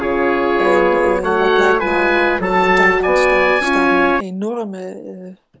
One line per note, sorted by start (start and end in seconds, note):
0.00 0.62 C#3
0.00 1.20 F4
0.00 1.20 G#4
0.00 1.21 C#5
0.62 1.22 B3
1.22 1.82 A3
1.22 1.80 F#4
1.22 1.79 C#5
1.22 1.79 F#5
1.79 2.39 G#3
1.79 2.40 F4
1.79 2.39 B4
1.79 2.39 G#5
2.39 2.99 F#3
2.39 3.62 F#4
2.39 3.00 A4
2.39 3.02 A5
3.02 3.60 B3
3.02 3.62 D5
3.02 4.21 G#5
3.60 4.20 C#4
3.60 4.21 F4
3.60 4.21 C#5